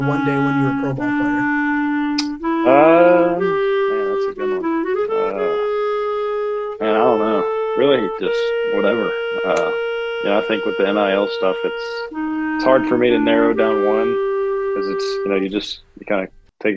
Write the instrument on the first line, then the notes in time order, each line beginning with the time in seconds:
clarinet
0.00 C#4
0.97 D4
2.40 E4
3.37 G4
4.36 F#4
4.60 E4
4.83 F#4
4.94 G#4
5.07 A4
5.34 G#4
6.77 A4
8.22 A#4
12.11 D#4
13.05 D4
13.54 G4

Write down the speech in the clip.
one day when you're a pro ball player? Um, man, that's a good one. Uh, man, I don't know. Really, just whatever. Uh, you know, I think with the NIL stuff, it's it's hard for me to narrow down one because it's you know you just you kind of take